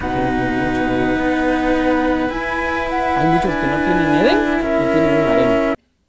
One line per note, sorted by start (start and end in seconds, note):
0.00 1.16 B2
0.00 2.29 D#4
0.00 4.61 B4
0.00 2.30 F#5
1.16 2.28 B3
2.28 3.44 E4
2.28 5.75 E4
2.28 2.87 G#5
2.89 3.47 F#5
3.45 4.60 D4
3.45 4.61 G#5
4.61 5.75 C#4
4.61 5.75 A#4
4.61 5.75 E5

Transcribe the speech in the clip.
Que tienen muchas mujeres. Hay muchos que no tienen Edén y tienen un harem